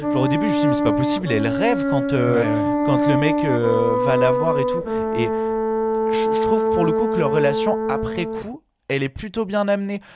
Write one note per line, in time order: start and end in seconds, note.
0.00 1.20 D4
1.24 2.42 C#4
2.42 3.61 D4
3.61 4.81 B3
4.84 8.42 A3